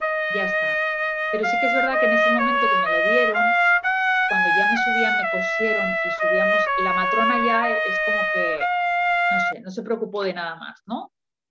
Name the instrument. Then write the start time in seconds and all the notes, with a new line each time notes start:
trumpet
0.01 D#5
1.42 F5
1.92 D#5
2.38 C#5
2.85 D#5
3.33 F5
3.83 F#5
4.29 G#5
4.76 F#5
5.23 E5
6.18 D#5
6.66 C#5
7.61 D#5
8.60 F5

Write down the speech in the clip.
ya está. Pero sí que es verdad que en ese momento que me lo dieron, cuando ya me subían, me cosieron y subíamos, la matrona ya es como que, no sé, no se preocupó de nada más, ¿no?